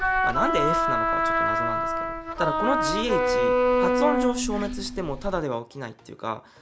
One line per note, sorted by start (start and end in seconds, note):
0.00 0.33 F#4
0.33 2.35 E4
2.37 3.04 D#4
3.07 4.42 B3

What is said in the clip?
まあ、なんで F なのかはちょっと謎なんですけど。ただこの GH、発音上消滅してもただでは起きないっていうか、